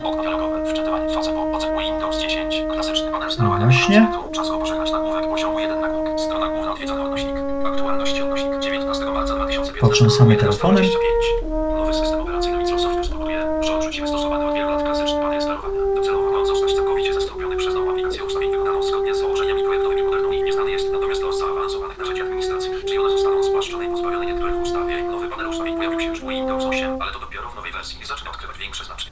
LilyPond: \new Staff \with { instrumentName = "horn" } { \time 4/4 \tempo 4 = 71 dis'1 | f'4 dis'2. | cis'2.~ cis'8 gis'8~ | gis'8 ais'4 dis'4 f'4 dis'8~ |
dis'8 d'2 g'4.~ | g'8 fis'4 g'2~ g'8~ | g'2 fis'4 g'4 | f'2 e'4 c'4 | }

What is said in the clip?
Okno dialogowe, wczytywanie, fazę po oce. Windows 10, klasyczny panel sterowania, No właśnie. nie ma racji bytu, czas go pożegnać, nagłówek, poziomu 1 nagłówek. Strona główna, odwiedzony odnośnik. Aktualności odnośnik 19 marca 2015 Potrząsamy telefonem. 11:25. Nowy system operacyjny Microsoftu spowoduje, że odrzucimy stosowany od wielu lat klasyczny panel sterowania. Docelowo ma on zostać całkowicie zastąpiony przez nową aplikację ustawień wykonaną zgodnie z założeniami projektowymi moderną i nieznany jest natomiast los zaawansowanych narzędzi administracyjnych. Czy one zostaną spłaszczone i pozbawione niektórych ustawień? Nowy panel ustawień pojawił się już w Windows 8, ale to dopiero w nowej wersji i zaczyna odkrywać większe znaczenie.